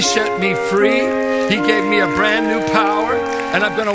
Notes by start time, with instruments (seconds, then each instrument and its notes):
0.00 tuba C#4, trombone F4, horn G#4, trumpet F5
0.41 trombone G4, horn A#4
0.78 tuba C4, trombone G#4, horn C5, trumpet D#5
1.53 tuba D4, trombone F4, horn A#4, trumpet F5
2.29 tuba D#4, trombone D#4, trumpet G5
3.08 tuba A#3, trombone C#4